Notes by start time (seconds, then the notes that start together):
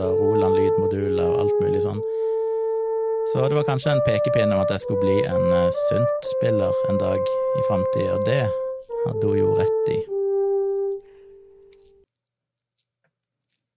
0.00 A4
0.96 G#4
1.94 A4
3.82 D5
4.80 B4
5.28 C5
5.74 D5
6.23 C5
8.89 A#4
9.11 A4
10.07 G4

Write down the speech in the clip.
og alt mulig sånn. Så det var kanskje en pekepinn om at jeg skulle bli en uh, syntspiller en dag i framtida, og det hadde hun jo rett i.